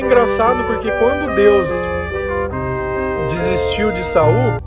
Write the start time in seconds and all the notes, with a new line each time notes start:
0.00 G3 G4 B4 D5
0.41 F#3 A4
0.64 B4
0.83 B3 G4 D5 G5
1.22 C4 C5 D#5
1.65 F3 G#4 D5
2.10 G3 G4 B4
2.28 F4
2.50 C3 D#4 G4 C5
2.94 C4
3.15 A#3
3.35 A3 C5 F5
3.74 A#3 A#4
4.19 A#2 D4
4.42 G#4